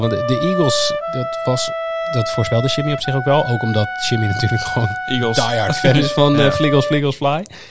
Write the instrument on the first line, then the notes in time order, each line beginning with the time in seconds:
clarinet
0.00 D5
1.00 E5
3.02 F#5
5.99 D5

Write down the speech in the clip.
Want de- Eagles, dat was... Dat voorspelde Jimmy op zich ook wel. Ook omdat Jimmy natuurlijk gewoon Eagles? diehard fan is van Ja. eh Fliggles, Fliggles, Fly.